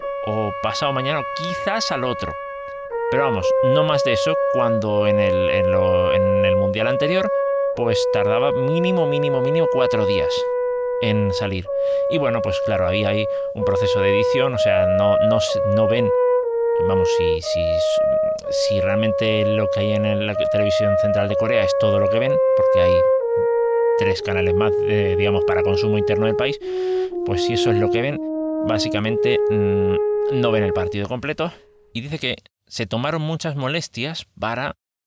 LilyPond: \new Staff \with { instrumentName = "horn" } { \time 4/4 \tempo 4 = 62 cis''2. ais'8 c''8 | cis''4 c''2 cis''4 | b'1 | cis''2 b'4 dis''4 |
cis''8 b'8 ais'4 dis''4 cis''4~ | cis''4 dis''4 cis''4 c''4 | ais'4 gis'2~ gis'8 fis'8 | f'4 dis'4 gis'2 | }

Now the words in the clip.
o pasado mañana, o quizás al otro. Pero vamos, no más de eso cuando en el, en, el mundial anterior, pues tardaba mínimo, mínimo, mínimo cuatro días en salir. Y bueno, pues claro, ahí hay un proceso de edición, o sea, no, no, no ven, vamos, si, si, si realmente lo que hay en la televisión central de Corea es todo lo que ven, porque hay tres canales más, digamos, para consumo interno del país, pues si eso es lo que ven, básicamente mm, no ven el partido completo. Y dice que se tomaron muchas molestias para